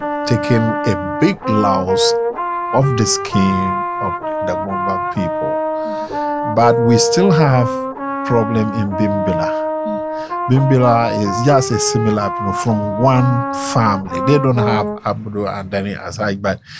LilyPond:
\new Staff \with { instrumentName = "trombone" } { \time 4/4 \tempo 4 = 128 d'2. c'4 | ais4 f'4 g'4 f'4~ | f'4 dis'4 f'4 dis'4~ | dis'4 d'4 ais2 |
c'4 cis'2 dis'4~ | dis'2 f'8 dis'8 cis'8 dis'8 | f'8 g'8 gis'4 f'4 dis'4 | cis'2 c'4 gis4 | }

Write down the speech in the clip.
taken a big loss of the skin of the Dagomba people. Mm-hmm. But we still have problem in Bimbilla. Mm. Bimbilla is just a similar, you know, from one family. They don't have Abudu and Dani Asaj, but